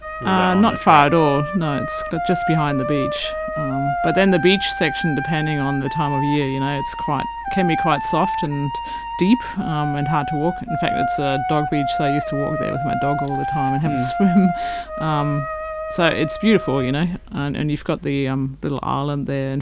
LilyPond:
\new Staff \with { instrumentName = "flute" } { \time 4/4 \tempo 4 = 113 dis''2 d''4 dis''4 | f''4 d''4 dis''4 f''4 | g''2. a''4 | ais''2 g''4 a''4 |
ais''2 fis''2 | f''4 fis''4 f''4 dis''4 | f''4 g''4 f''2 | dis''1 | }